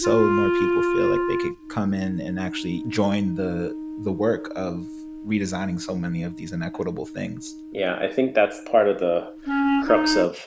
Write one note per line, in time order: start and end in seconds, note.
0.00 1.54 F4
1.54 9.44 D#4
9.45 9.85 C#4
9.85 10.25 D#4